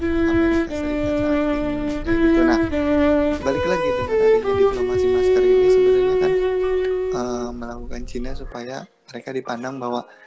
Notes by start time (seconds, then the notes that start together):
0.00 E4
0.68 D4
2.05 E4
2.71 D4
3.41 B4
4.08 A4
4.42 G4
4.75 F#4